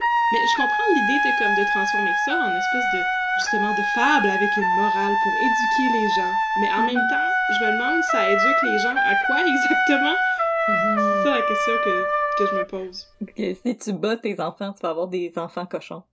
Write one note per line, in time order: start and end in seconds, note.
0.00 0.57 A#5
0.57 2.29 G#5
2.29 3.45 F#5
3.46 4.60 G#5
4.60 6.91 A5
6.94 8.08 F#5
8.08 8.63 E5
8.63 8.92 F#5
8.95 9.23 G5
9.23 10.38 F#5
10.38 10.96 E5
10.96 12.69 D5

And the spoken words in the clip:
Mais je comprends l'idée de comme de transformer ça en espèce de justement de fable avec une morale pour éduquer les gens. Mais en Mhm. même temps, je me demande ça éduque les gens à quoi exactement? Mhm. C'est ça la question que, que je me pose. Que si tu bats tes enfants, tu vas avoir des enfants cochons.